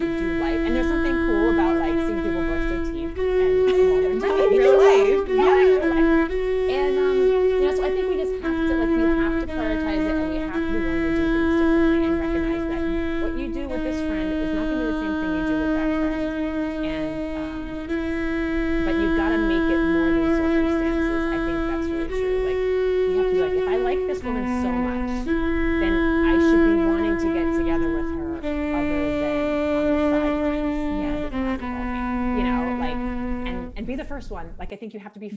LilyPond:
\new Staff \with { instrumentName = "viola" } { \time 4/4 \tempo 4 = 57 e'2. fis'4 | g'4 fis'8 e'8 fis'2 | e'4 dis'4 e'2~ | e'4 dis'2.~ |
dis'4 e'2.~ | e'4 fis'2 b4 | e'2. d'4~ | d'4.~ d'16 c'16 b2 | }